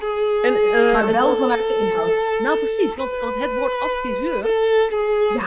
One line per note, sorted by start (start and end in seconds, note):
0.00 0.98 G#4
0.99 2.96 A4
2.98 4.42 B4
4.42 4.91 A4
4.91 5.40 G#4